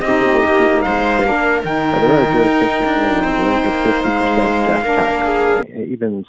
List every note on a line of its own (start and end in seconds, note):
0.00 0.41 C4
0.00 1.23 D#4
0.00 0.84 G4
0.00 0.80 D#5
0.45 0.85 A#3
0.81 1.22 G#3
0.81 1.24 C5
0.81 1.61 F5
1.22 1.62 A#3
1.22 1.63 D4
1.22 3.22 A#4
1.63 2.43 D#3
1.63 4.82 D#4
1.63 4.03 G5
2.43 2.83 D#4
2.85 3.24 D4
3.22 3.64 C4
3.22 4.82 C5
3.66 4.04 A#3
4.03 4.84 G#3
4.03 5.63 F5
4.82 5.63 A#3
4.82 5.62 D4
4.82 5.23 A#4
5.23 5.63 G#4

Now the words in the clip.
because those people are in the states. Uh, there are jurisdictions in the world where there's a 50% death tax, uh, even